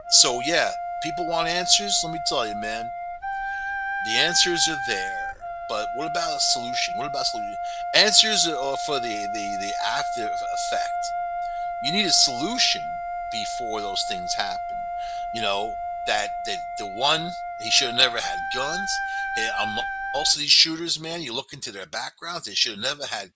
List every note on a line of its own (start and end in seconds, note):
0.00 3.20 F5
3.20 5.34 G5
5.40 18.20 F5
18.20 20.34 G5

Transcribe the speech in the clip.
So yeah people want answers? Let me tell you man. The answers are there but what about a solution? What about solution? Answers are for the the the after effect. You need a solution before those things happen. You know that the the one he should have never had guns. Most of these shooters, man, you look into their backgrounds, they should have never had